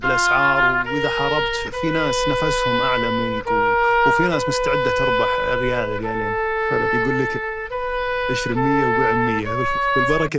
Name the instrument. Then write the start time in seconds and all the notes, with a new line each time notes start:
oboe
0.02 F4
0.84 A#4
1.72 B4
3.45 A#4
4.30 B4
6.03 A4
7.70 B4
8.55 A4
9.44 C#5